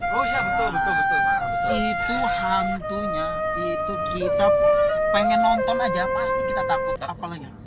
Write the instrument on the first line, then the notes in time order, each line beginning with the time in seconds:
flute
0.00 F5
0.72 G5
1.40 F5
2.79 D#5
4.21 D5
4.88 D#5
5.22 F5
5.57 C5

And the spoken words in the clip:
Oh iya betul betul betul. Ah, betul. Itu hantunya itu kita pengen nonton aja pasti kita takut apalagi